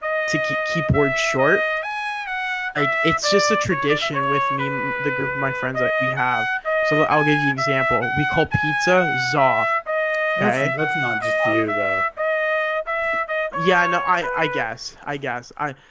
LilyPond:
\new Staff \with { instrumentName = "trumpet" } { \time 4/4 \tempo 4 = 131 dis''2 e''4 dis''4 | gis''4 fis''4 e''4 d''4 | cis''8 d''16 e''16 cis''4 b'2~ | b'8 dis''4 fis''4 dis''4 gis''8~ |
gis''8 e''4 fis''4 gis''4 fis''8~ | fis''8 e''4 dis''4. e''8 fis''8~ | fis''8 dis''4 e''4 dis''4. | e''4 dis''8 cis''4. b'4 | }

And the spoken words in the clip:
to keep, keep words short. Like it's just a tradition with me, the group of my friends that we have. So I'll give you an example. We call pizza za. Okay. that's, that's not just um, you though. Yeah, no, I I guess. I guess. I